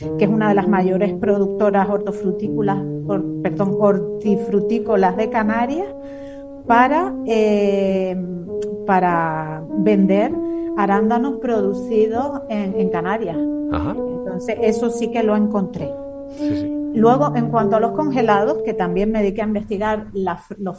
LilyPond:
\new Staff \with { instrumentName = "tuba" } { \time 4/4 \tempo 4 = 99 dis4 f4 g4 gis4 | d4 dis4 gis4 ais8 gis8 | ais8 b8 cis'2 c'4 | ais8 gis8 fis4 gis4 cis'4 |
dis'4 e'4 a4 b4 | cis'4 a4 d'4 b4 | ais4 b4 cis'4 d'4 | d4 g4 a2 | }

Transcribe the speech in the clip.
que es una de las mayores productoras hortofrutícolas, perdón, hortifrutícolas de Canarias, para, eh, para vender arándanos producidos en, Canarias. Entonces, eso sí que lo encontré. Luego, en cuanto a los congelados, que también me dediqué a investigar los